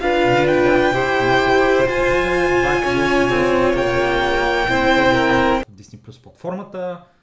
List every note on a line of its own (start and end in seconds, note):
0.00 0.93 D4
0.00 0.93 F4
0.00 0.94 B4
0.00 0.47 F5
0.47 1.88 G5
0.93 1.87 E4
0.93 1.85 G4
0.93 2.81 C5
1.85 4.66 F4
1.85 2.82 F4
1.85 3.75 G#5
2.82 3.29 C#4
2.82 4.69 C#5
3.29 3.73 C4
3.73 4.67 A#3
3.73 5.63 G5
4.67 5.61 C4
4.67 5.61 E4
4.67 5.13 C5
5.13 5.60 A#4